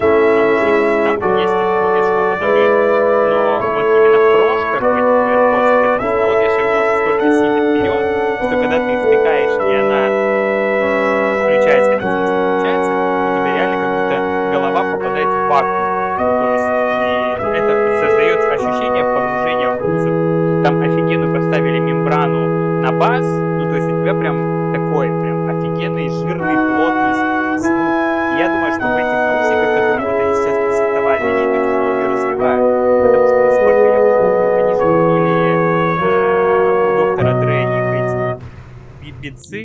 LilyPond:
<<
  \new Staff \with { instrumentName = "trumpet" } { \time 4/4 \tempo 4 = 50 e''4 d''2 cis''4 | d''4 e''4 fis''2 | e''2 fis''2~ | fis''8 cis''4 dis''4 e''4 dis''8~ |
dis''8 e''2.~ e''8~ | e''2 fis''4 gis''4 | fis''4 e''2 dis''4~ | dis''4 cis''2 dis''4 | }
  \new Staff \with { instrumentName = "horn" } { \time 4/4 e'4 a'4 b'4 a'4 | b'4 a'2 b'4~ | b'2 ais'2~ | ais'4. b'2~ b'8~ |
b'1~ | b'1~ | b'8 a'8 gis'4 fis'2 | gis'2 fis'2 | }
  \new Staff \with { instrumentName = "trombone" } { \time 4/4 cis'4 fis'4 e'2 | fis'4 e'4 d'2~ | d'4 cis'8 b8 cis'2~ | cis'8 fis'2 gis'4 fis'8~ |
fis'8 gis'2.~ gis'8~ | gis'2 fis'4 e'4 | dis'4 e'4 cis'4 b4~ | b2 ais4 fis4 | }
  \new Staff \with { instrumentName = "tuba" } { \time 4/4 a8 gis8 fis4 gis4 a4 | b4 cis'4 d'8 cis'8 b8 a8 | g2 fis2~ | fis4. b4 gis8 a8 b8~ |
b8 e2.~ e8~ | e2 dis'4 e'4 | b4 cis'4 ais4 b8 ais8 | gis8 fis8 e4 fis4 b,4 | }
>>